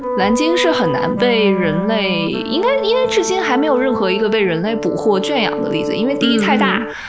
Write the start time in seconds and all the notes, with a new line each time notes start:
0.00 B3
1.14 G3
2.32 A3
4.63 D3